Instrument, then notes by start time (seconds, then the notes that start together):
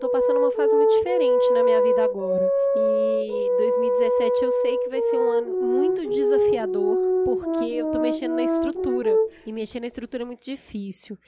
horn
0.00 B4
0.54 A4
1.05 B4
2.17 C#5
3.28 B4
4.93 A#4
5.45 F#4
6.04 G#4
6.59 F#4
7.41 E4
7.69 D#4
8.19 E4
8.75 F#4
9.03 A4